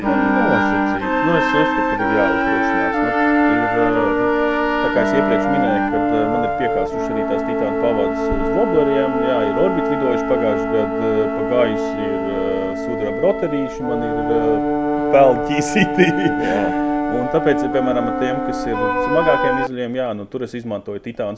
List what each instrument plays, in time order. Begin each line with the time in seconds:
0.00 bassoon G3, clarinet D4, oboe A#4, flute G5
0.99 bassoon C4, clarinet D#4, oboe C5, flute A5
1.97 bassoon C#4, clarinet E4, oboe A#4, flute G5
2.45 oboe A4
2.92 bassoon D4, clarinet D4, flute F5
3.92 bassoon A#3, oboe A#4, flute D5
4.93 bassoon G3, flute E5
5.42 flute F5
5.65 flute G5
5.87 bassoon D3, oboe A4, flute F5
6.88 bassoon A3, clarinet C#4, flute E5
13.78 bassoon D3, clarinet D4, flute F#5
16.70 bassoon D4
17.70 bassoon C4
18.71 bassoon B3, oboe B4
19.18 flute G5